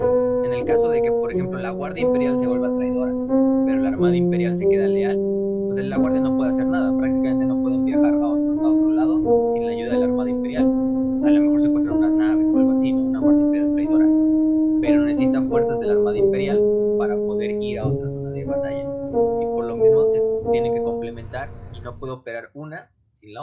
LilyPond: \new Staff \with { instrumentName = "tuba" } { \time 4/4 \tempo 4 = 91 b4 ais4 fis4 b4~ | b4 c'4 f4 g4~ | g4 c'2. | d'4 dis'4 ais4 b4 |
c'4 d'4 dis'4 c'4 | d'4 dis'4. d'8 c'8 ais8 | gis8 g8 gis2 cis4 | cis'4 ais4 a4 ais4 | }